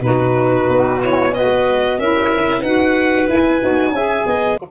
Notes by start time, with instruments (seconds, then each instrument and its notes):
0.00 tuba B2, saxophone D#4, clarinet F#4, violin B4
0.69 tuba B3
1.00 saxophone E4, violin C#5
1.33 saxophone F#4, clarinet B4, violin D#5
1.98 tuba C#4, saxophone E4, clarinet A#4, violin E5
2.61 tuba D#4, saxophone F#4, clarinet B4, violin F#5
3.28 tuba E4, saxophone E4, violin G#5
3.60 tuba D#4, saxophone F#4
3.91 tuba C#4, saxophone G#4, clarinet E5
4.26 tuba B3, clarinet D#5